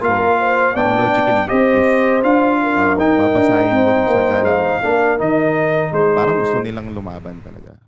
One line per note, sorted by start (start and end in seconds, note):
0.00 0.74 A#3
0.00 0.74 F4
0.00 0.38 A#4
0.00 0.76 F5
0.40 0.73 C5
0.73 1.48 B3
0.73 1.47 D4
0.73 1.48 D5
0.73 1.48 G5
1.47 2.23 C4
1.47 2.21 G4
1.47 2.59 C5
1.47 2.22 D#5
2.22 2.96 D4
2.22 2.96 F4
2.22 2.97 F5
2.62 3.71 A#4
2.96 3.33 D#4
2.96 4.82 D#4
2.96 4.44 G5
3.34 3.70 D4
3.70 4.06 C4
3.70 4.82 C5
4.06 4.42 A#3
4.42 4.79 G#3
4.42 5.18 F5
4.82 5.20 A#3
4.82 5.18 D4
4.82 5.91 A#4
5.18 5.91 D#3
5.18 6.66 D#4
5.18 5.93 D#5
5.91 6.65 G#3
5.91 6.65 G#4
5.91 6.67 C5